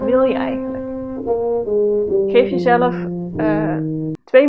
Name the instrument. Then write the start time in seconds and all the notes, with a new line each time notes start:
tuba
0.00 C4
1.25 A#3
1.65 G#3
2.09 G3
2.50 F3
3.34 D#3